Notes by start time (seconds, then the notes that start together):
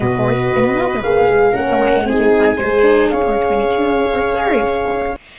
0.00 B2 F#4 B4 D#5
0.52 B3
1.02 A#3 G#4 F5
1.28 G#3
1.52 A#3 C#4 A#4 F#5
2.05 C4 D#4 G#4 G#5
2.56 G#3 G#4 C5
3.09 C#4 C#5 F5